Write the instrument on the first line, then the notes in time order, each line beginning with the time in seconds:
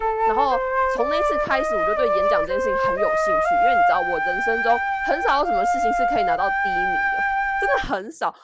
flute
0.00 A4
0.50 C5
0.97 D5
1.48 D#5
1.96 D5
2.48 C5
2.96 D#5
3.44 F5
3.93 G5
5.42 F5
6.37 G5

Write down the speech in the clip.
然后从那次开始，我就对演讲这件事情很有兴趣，因为你知道，我人生中很少有什么事情是可以拿到第一名的，真的很少。